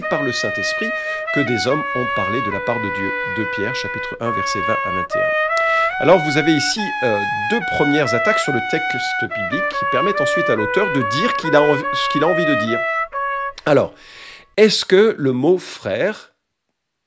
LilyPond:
\new Staff \with { instrumentName = "trumpet" } { \time 4/4 \tempo 4 = 142 dis''2. e''8 fis''8 | cis''2 b'2~ | b'2 cis''2 | dis''4 e''4 fis''2 |
gis''2 fis''4 e''4 | fis''2 e''8 d''8 cis''4 | d''4 b'4 cis''4 b'4 | cis''4 dis''4 e''4 cis''4 | }